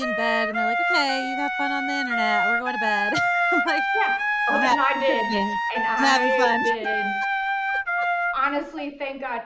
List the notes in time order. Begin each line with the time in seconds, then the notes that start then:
0.00 D#5
0.53 F5
1.07 F#5
2.09 F5
2.65 G#5
3.14 F5
3.66 G5
4.18 G#5
4.69 A#5
5.74 A5
6.83 G5
7.85 F5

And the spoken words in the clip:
in bed and they're like, okay, you have fun on the internet. We're going to bed. I'm like, yeah. Oh, and I did. And I did. Honestly, thank God.